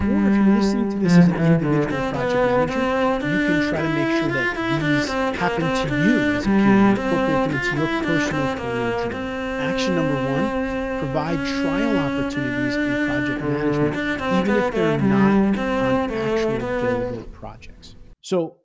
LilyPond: \new Staff \with { instrumentName = "cello" } { \time 4/4 \tempo 4 = 112 g2 f8 e8 d8 c'8 | b4 c'4 d'4 e'4 | f'8 e'8 d'8 c'8 ais8 c'8 d'4 | g4 c'4 f'8 e'8 d'8 c'8 |
ais4 c'2.~ | c'4 cis'2 d'4~ | d'4 d4 d'8 c'8 b8 a8 | g4 c'4 a4 b4 | }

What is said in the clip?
Or if you're listening to this as an individual project manager, you can try to make sure that these happen to you as a PM and incorporate them into your personal career journey. Action number one provide trial opportunities in project management, even if they're not on actual billable projects. So,